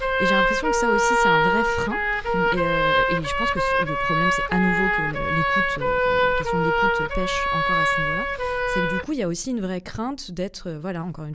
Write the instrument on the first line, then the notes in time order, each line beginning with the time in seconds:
oboe
0.00 C5
0.63 A#4
1.89 G#4
2.24 A#4
2.55 C5
3.23 C#5
3.55 C5
3.85 C#5
4.49 G#4
5.14 C#5
5.80 B4
6.44 A#4
7.09 C#5
8.38 B4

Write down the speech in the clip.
Et j'ai l'impression que ça aussi c'est un vrai frein. Mm. Et, euh, et, je pense que le problème c'est à nouveau que l'écoute, la question de l'écoute pêche encore à ce niveau-là. C'est que du coup il y a aussi une vraie crainte d'être voilà encore une